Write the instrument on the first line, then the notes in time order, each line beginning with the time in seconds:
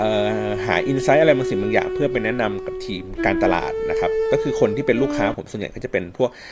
viola
0.00 F#4
3.17 E4
3.59 A4
4.94 D4